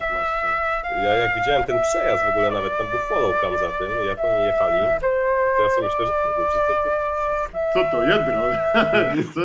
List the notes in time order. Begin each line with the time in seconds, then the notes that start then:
0.00 E5
0.83 F5
1.69 E5
2.49 D5
4.16 E5
5.02 C5
5.81 D5
7.53 E5